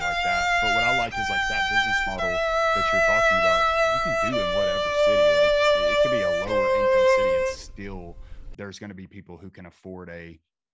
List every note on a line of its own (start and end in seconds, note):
0.00 1.07 F5
1.11 2.18 G5
2.18 4.32 E5
4.32 6.46 D5
6.47 7.54 C5